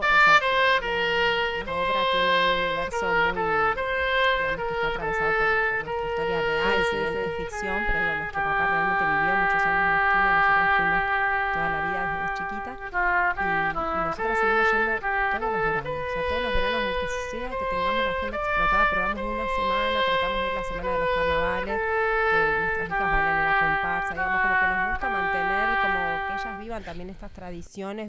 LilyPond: \new Staff \with { instrumentName = "oboe" } { \time 4/4 \tempo 4 = 72 d''8 c''8 ais'4 c''4. ais'8 | a'8 c''4 ais'8 a'4 ais'4~ | ais'4 gis'4 g'2~ | g'2.~ g'8 f'8 |
g'8 e'8 a'4 g'8 a'8 b'4~ | b'4 c''4 d''4 c''4~ | c''4 b'4 a'4. g'8~ | g'4 fis'4 g'2 | }